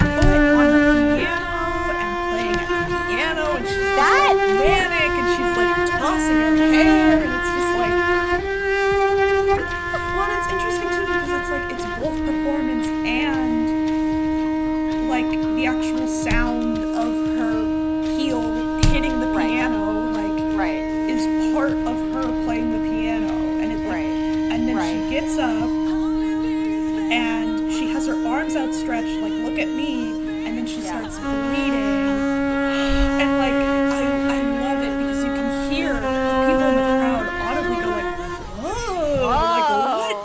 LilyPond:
\new Staff \with { instrumentName = "cello" } { \time 4/4 \tempo 4 = 50 d'4 f'2 g'4 | f'4 dis'4 f'4 g'4 | f'2 dis'2~ | dis'1~ |
dis'1~ | dis'1~ | dis'2 cis'2~ | cis'2 c'4 f'4 | }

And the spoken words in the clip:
foot on the piano and playing at the piano, and she's just, That- like, manic, and she's like tossing her hair, and it's just like. Well, and it's interesting too because it's like it's both performance and like the actual sound of her heel hitting the Right. piano, like Right. is part of her playing the piano, and it like, Right. and then Right. she gets up and she has her arms outstretched, like look at me, and then she Yeah. starts bleeding, and like I I love it because you can hear the people in the crowd audibly go like, whoa, like Whoa.